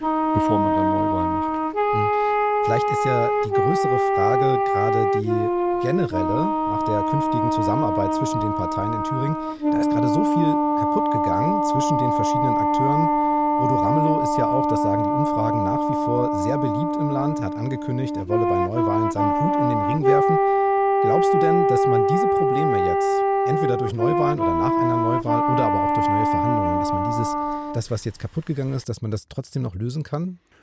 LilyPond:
\new Staff \with { instrumentName = "saxophone" } { \time 4/4 \tempo 4 = 69 dis'2 gis'2 | g'2 f'4 dis'4~ | dis'2. d'4~ | d'1~ |
d'1~ | d'4 f'8 e'8 d'4 g'4~ | g'2.~ g'8 f'8 | e'4 d'2. | }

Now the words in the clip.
bevor man dann Neuwahlen macht. Hm. Vielleicht ist ja die größere Frage gerade die generelle nach der künftigen Zusammenarbeit zwischen den Parteien in Thüringen. Da ist gerade so viel kaputt gegangen zwischen den verschiedenen Akteuren. Bodo Ramelow ist ja auch, das sagen die Umfragen, nach wie vor sehr beliebt im Land, hat angekündigt, er wolle bei Neuwahlen seinen Hut in den Ring werfen. Glaubst du denn, dass man diese Probleme jetzt entweder durch Neuwahlen oder nach einer Neuwahl oder aber auch durch neue Verhandlungen, dass man dieses, das, was jetzt kaputt gegangen ist, dass man das trotzdem noch lösen kann?